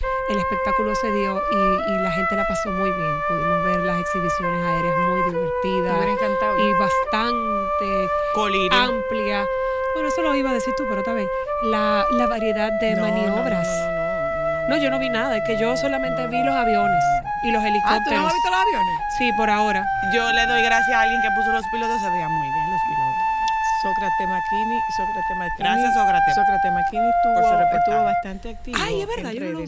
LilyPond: \new Staff \with { instrumentName = "flute" } { \time 4/4 \tempo 4 = 68 c''4. d''8 e''4 d''4~ | d''4 c''4 b'4 c''4 | d''2 c''2~ | c''4 d''4 e''2~ |
e''2~ e''8 f''4 gis''8~ | gis''8 ais''4 gis''4 g''4.~ | g''8 a''2.~ a''8~ | a''4 g''4. f''4. | }